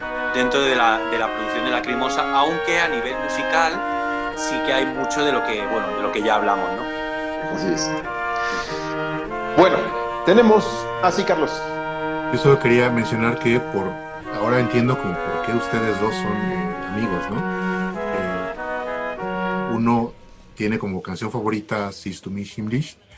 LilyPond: <<
  \new Staff \with { instrumentName = "clarinet" } { \time 4/4 \tempo 4 = 97 b'4. cis''8 dis''4 f''4 | g''4 gis''4 f''4 g''4 | f''4 dis''4 f''4 g''4~ | g''4 f''4 dis''4 f''4 |
d''2 g''2~ | g''2. dis''4 | f''2 ais''4 gis''4 | fis''4 e''4 dis''4 cis''4 | }
  \new Staff \with { instrumentName = "oboe" } { \time 4/4 fis'4 gis'8 ais'8 c''4 cis''4~ | cis''4 c''4 ais'2~ | ais'8 gis'8 g'8 dis'8 ais'2~ | ais'8 c''8 d''4 ais'4 c''4 |
ais'1~ | ais'2. c''4 | cis''2.~ cis''8 b'8 | ais'4 gis'4 fis'8 gis'8 ais'4 | }
  \new Staff \with { instrumentName = "trombone" } { \time 4/4 dis'4 e'4 fis'4 gis'4 | ais'4 dis'4 f'4 dis'4 | d'4 dis'8 gis'8 d'4 dis'4~ | dis'4 f'4 g'4 f'4~ |
f'2 dis'2~ | dis'2. fis'4 | gis'4 cis'4 fis'4. f'8 | fis'4 b8 cis'8 dis'8 e'8 fis'4 | }
  \new Staff \with { instrumentName = "cello" } { \time 4/4 b4 e'4 dis'4 cis'4 | ais4 c'4 d'4 dis'4 | ais4 c'4 ais4 dis'4 | dis4 ais4 dis4 a4 |
ais4 ais,4 dis2~ | dis2. dis'4 | cis'8 b8 ais8 gis8 fis4 cis'4 | fis4 gis8 ais8 b4 fis4 | }
>>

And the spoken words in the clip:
dentro de la, de la producción de Lacrimosa, aunque a nivel musical sí que hay mucho de lo que, bueno, de lo que ya hablamos, ¿no? Así es. Bueno, tenemos. Ah, sí, Carlos. Yo solo quería mencionar que por ahora entiendo como por qué ustedes dos son eh, amigos, ¿no? Eh, uno tiene como canción favorita Sis to Me Shimlish